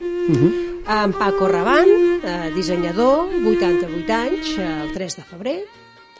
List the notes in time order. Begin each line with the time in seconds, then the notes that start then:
0.00 F4
0.85 G#4
1.13 G4
1.66 F4
2.19 D#4
3.31 F4
3.86 D#4